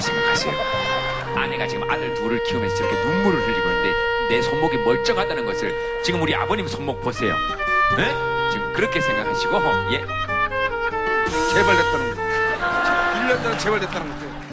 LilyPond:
\new Staff \with { instrumentName = "oboe" } { \time 4/4 \tempo 4 = 143 ais'4 c''2 ais'4~ | ais'1~ | ais'1~ | ais'1~ |
ais'4 dis''4 d''4 ais'4~ | ais'4 c''4 ais'2 | dis''8 d''8 c''8 ais'8 a'4 ais'4~ | ais'4 a'4 f'2 | }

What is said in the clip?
생각하세요. 아내가 지금 아들 둘을 키우면서 저렇게 눈물을 흘리고 있는데 내 손목이 멀쩡하다는 것을 지금 우리 아버님 손목 보세요. 네? 지금 그렇게 생각하시고 예. 재발됐다는 거. 1년 전에 재발됐다는 거죠.